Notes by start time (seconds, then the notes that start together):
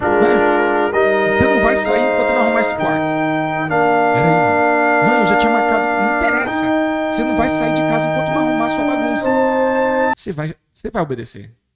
0.00 G#3 D4 F4 A#4
0.92 G3 D#4 A#4 D#5
1.83 G#3 C5 F5
2.74 D#3 A#4 G5
3.68 A#3 D4 F5
6.46 D#4 G5
7.37 D#3
8.31 D#4
8.77 D4
9.21 C4 C5 A5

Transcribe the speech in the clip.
Vai, você não vai sair enquanto não arrumar esse quarto. Pera aí, mano. Mãe, eu já tinha marcado. Não interessa. Você não vai sair de casa enquanto não arrumar sua bagunça. Você vai, você vai obedecer.